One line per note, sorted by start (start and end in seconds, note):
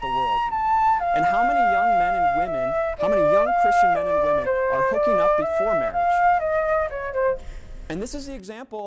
0.00 0.49 A#5
0.50 0.99 A5
0.99 2.45 F5
2.45 2.95 E5
2.98 3.45 D5
3.45 3.95 F5
3.95 4.44 D5
4.45 4.93 C5
4.93 5.41 D5
5.41 5.90 E5
5.92 6.39 F5
6.39 6.89 D#5
6.90 7.13 C#5
7.13 7.37 C5